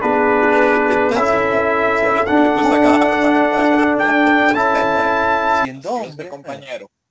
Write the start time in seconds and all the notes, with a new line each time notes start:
0.00 B3 D4 G#4 B4
1.13 C#4 E4 A4 E5
2.26 D4 F#5
3.98 G5
4.54 C#4 E4 A5